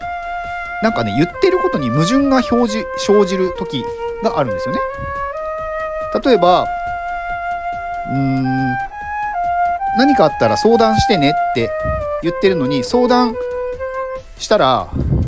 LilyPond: \new Staff \with { instrumentName = "flute" } { \time 4/4 \tempo 4 = 135 f''2. c''4 | d''4 dis''8 d''8 c''2 | ais'2 c''4 cis''4 | dis''2 f''2~ |
f''2. g''4 | gis''4 f''4 g''4 gis''4 | g''4 f''4 dis''4 d''8 c''8 | b'4 a'4 b'4 c''4 | }